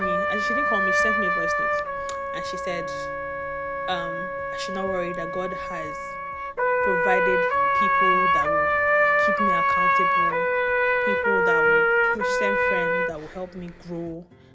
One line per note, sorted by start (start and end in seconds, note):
0.00 1.85 D5
1.85 6.54 C#5
6.57 7.50 B4
7.50 8.43 C#5
8.44 9.37 D5
9.37 10.30 C#5
10.31 11.23 B4
11.23 12.17 A#4
12.19 13.13 B4